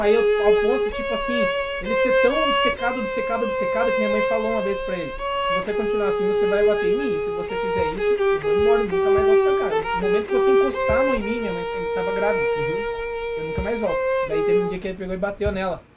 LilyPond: \new Staff \with { instrumentName = "violin" } { \time 4/4 \tempo 4 = 130 gis'2 cis''2 | c''4 cis''4 c''2~ | c''2.~ c''16 cis''8.~ | cis''16 gis'2.~ gis'8.~ |
gis'16 ais'4 gis'8 g'8 gis'4 g'8.~ | g'4 a'16 ais'8 gis'8 g'4 c''8.~ | c''16 ais'2.~ ais'8.~ | ais'2 c''4 gis'4 | }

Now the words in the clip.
Aí eu, ao ponto, tipo assim, ele ser tão obcecado, obcecado, obcecado, que minha mãe falou uma vez pra ele: se você continuar assim, você vai bater em mim. E se você fizer isso, eu vou embora e nunca mais volto pra cá. No momento que você encostar a mão em mim, minha mãe tava grávida, Uhum. Eu nunca mais volto. Daí teve um dia que ele pegou e bateu nela.